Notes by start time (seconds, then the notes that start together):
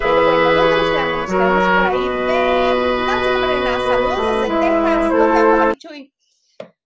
0.00 E3 G#4 B4 E5
0.61 C#5
1.27 F#3 F#4 A#4
1.91 B2 B4 D#5
3.83 B3
4.16 A3
4.46 G#3 E4 E5
5.09 A3 A4 C5